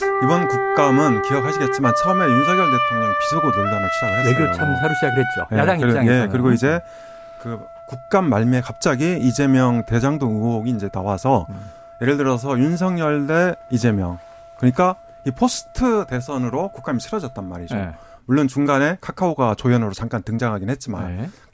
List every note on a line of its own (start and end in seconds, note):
0.00 1.82 G4
1.82 3.64 D5
3.64 4.55 E5
4.57 5.46 F#5
5.46 18.18 E5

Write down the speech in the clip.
이번 국감은 기억하시겠지만 처음에 윤석열 대통령 비속어 논란을 시작을 했어요. 외교 참사로 시작을 했죠. 네, 야당 입장에서. 예, 그리고 이제 그 국감 말미에 갑자기 이재명 대장동 의혹이 이제 나와서 음. 예를 들어서 윤석열 대 이재명 그러니까 이 포스트 대선으로 국감이 치러졌단 말이죠. 네. 물론 중간에 카카오가 조연으로 잠깐 등장하긴 했지만 네.